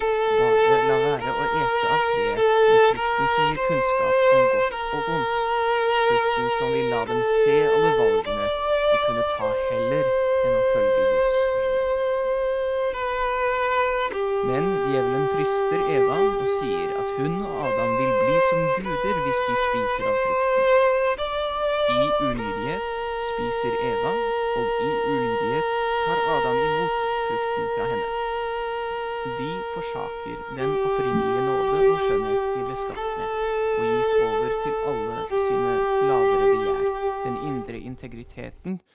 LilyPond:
\new Staff \with { instrumentName = "violin" } { \time 4/4 \tempo 4 = 51 a'4 ais'4 a'8 ais'8 c''4 | ais'2 a'4 d''4 | c''2. b'4 | g'2. c''4 |
b'4 c''4 d''4 ais'4~ | ais'1~ | ais'2 g'2 | a'2 g'2 | }